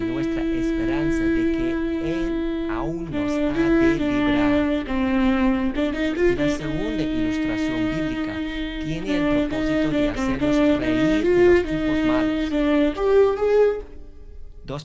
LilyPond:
\new Staff \with { instrumentName = "viola" } { \time 4/4 \tempo 4 = 139 e'1~ | e'2.~ e'16 d'8.~ | d'16 e'4 d'2 c'8.~ | c'4~ c'16 d'8 dis'8 f'8 d'8 dis'8.~ |
dis'1~ | dis'4 d'4 dis'4 d'8 c'8 | d'4 dis'4 f'4 dis'4~ | dis'4 d'4 g'4 gis'4 | }